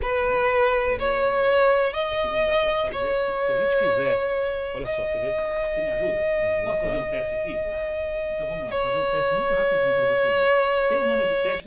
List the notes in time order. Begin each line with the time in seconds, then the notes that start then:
0.01 B4
0.99 C#5
1.93 D#5
2.92 C#5
4.84 D#5
8.71 C#5